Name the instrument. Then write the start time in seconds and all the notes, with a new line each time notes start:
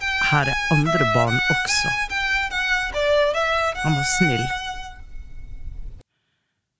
violin
0.00 G5
0.42 G#5
0.86 E5
1.27 F#5
1.67 G#5
2.09 G5
2.50 F#5
2.93 D5
3.34 E5
3.74 F#5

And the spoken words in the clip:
her er andre barn også. Han var snill.